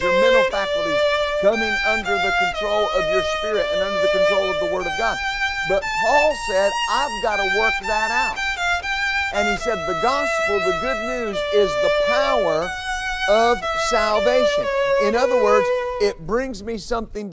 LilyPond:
\new Staff \with { instrumentName = "violin" } { \time 4/4 \tempo 4 = 119 c''4 d''2 g''4 | f''4 dis''2 d''4~ | d''4. g''2 a''8~ | a''8 ais''2 g''4 a''8~ |
a''8 g''8 f''8 g''4 f''8 e''4~ | e''2~ e''8 d''4.~ | d''4 fis''2 e''4 | d''4 cis''4 b'2 | }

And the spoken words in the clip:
your mental faculties coming under the control of your spirit and under the control of the Word of God. But Paul said, I've got to work that out. And he said, the gospel, the good news, is the power of salvation. In other words, it brings me something